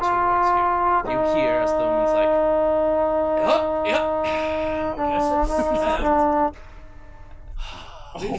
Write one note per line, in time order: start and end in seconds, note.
0.00 1.04 F4
1.05 4.97 D#4
4.97 5.47 D4
5.47 6.00 D#4
6.00 6.52 D4